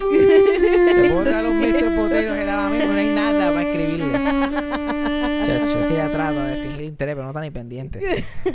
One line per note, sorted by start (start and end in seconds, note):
0.00 0.56 G4
0.57 1.13 F4
1.14 2.27 E4
2.27 3.97 D4
3.99 4.50 C#4
4.50 6.77 D4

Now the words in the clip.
Te puedo es un Mr. Potero era la misma, no hay nada para escribirle. Chacho, es que ella trata de fingir interés, pero no está ni pendiente.